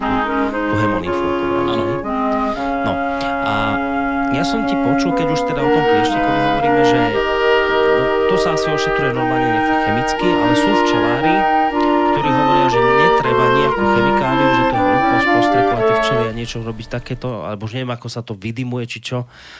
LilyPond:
<<
  \new Staff \with { instrumentName = "flute" } { \time 4/4 \tempo 4 = 118 gis'8 ais'8 c''4 cis''2 | dis''4 f''2.~ | f''2. fis''4 | f''2 dis''2~ |
dis''2 g''2 | ais''4. gis''8 g''4 ais''4 | a''4 ais''4 c'''4 ais''4 | a''4 g''4 f''4 e''4 | }
  \new Staff \with { instrumentName = "oboe" } { \time 4/4 dis'4 gis'2.~ | gis'1~ | gis'2. ais'4 | b'4 ais'2.~ |
ais'4 g'4 ais'2~ | ais'1 | dis''4 d''4 c''4 ais'4 | c''4 d''2 cis''4 | }
  \new Staff \with { instrumentName = "clarinet" } { \time 4/4 c'8 cis'8 dis'4 f'2 | c'4 cis'2.~ | cis'2. d'8 dis'8~ | dis'4 d'4 g'2~ |
g'2 dis'2 | f'8 dis'8 f'4 dis'4 f'4 | dis'8 f'8 g'4 fis'4 f'4 | e'4 d'8 e'8 f'8 g'8 a'4 | }
  \new Staff \with { instrumentName = "bassoon" } { \time 4/4 gis2 cis2 | gis4 cis2.~ | cis4 cis'4 b4 ais4 | gis4 ais4 dis2~ |
dis2. dis'4 | d'2 dis'4 d'4 | c'4 ais4 a4 g4 | c'4 b8 cis'8 d'4 a4 | }
>>